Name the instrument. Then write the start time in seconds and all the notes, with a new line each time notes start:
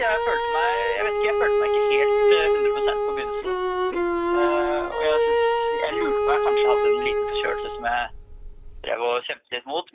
violin
0.00 A#4
0.97 G#4
3.44 F#4
3.93 F4
4.90 A#4
5.89 G#4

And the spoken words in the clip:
Jeg følte meg jeg vet ikke, jeg følte meg ikke helt eh, 100% på begynnelsen. Eh, og jeg, synes, jeg lurte på om jeg kanskje hadde en liten forkjølelse som jeg drev og kjempet litt mot.